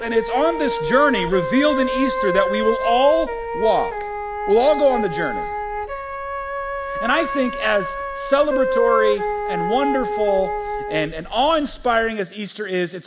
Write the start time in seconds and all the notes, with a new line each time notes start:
0.00 A#4
1.31 C5
3.26 A#4
3.91 G#4
5.87 C#5
8.50 C5
9.16 G#4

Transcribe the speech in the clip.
And it's on this journey revealed in Easter that we will all walk. We'll all go on the journey. And I think as celebratory and wonderful and, and awe inspiring as Easter is, it's